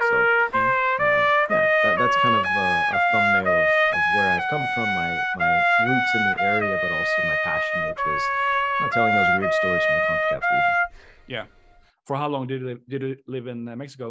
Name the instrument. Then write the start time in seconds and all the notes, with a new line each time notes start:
trumpet
0.00 A#4
0.53 C5
0.98 D5
1.49 D#5
1.96 C#5
2.44 G#5
2.93 F5
3.44 D#5
3.92 G#5
4.38 F#5
5.39 F5
5.85 F#5
6.37 F5
6.61 D#5
7.96 C#5
8.91 F5
9.41 D#5
10.41 F5